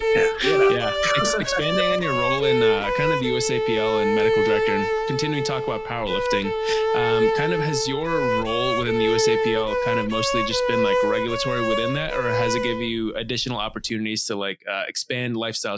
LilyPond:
\new Staff \with { instrumentName = "violin" } { \time 4/4 \tempo 4 = 149 a'4 g'4 d''4. cis''8 | d''4 cis''4 a'4 b'4 | a'1~ | a'2. b'4 |
a'1 | b'4 cis''4 a'2 | b'4 cis''4 b'2 | cis''2 b'2 | }